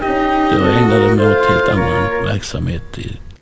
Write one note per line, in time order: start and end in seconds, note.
0.00 0.60 D#4
0.00 0.58 G4
0.00 1.16 D#5
0.06 0.58 C#4
0.58 0.87 C4
0.58 1.16 F#4
0.58 0.88 A4
0.88 1.17 A#3
0.88 1.16 A#4
1.16 1.75 A3
1.16 2.32 F4
1.16 1.74 C5
1.16 1.75 F5
1.74 2.36 A#3
1.74 2.32 A#4
1.74 2.33 C#5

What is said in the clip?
Jag ägnade mig åt helt annan verksamhet i